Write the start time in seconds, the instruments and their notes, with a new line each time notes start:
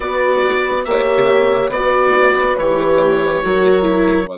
0.00 bassoon B3, viola F#4, horn B4, oboe D5
0.84 bassoon A#3, viola G4, horn C#5, oboe E5
1.69 bassoon B3, viola F#4, horn B4, oboe D5
2.56 bassoon E3, viola G4, oboe C#5
3.43 bassoon F#3, viola F#4, horn A#4
3.82 viola E4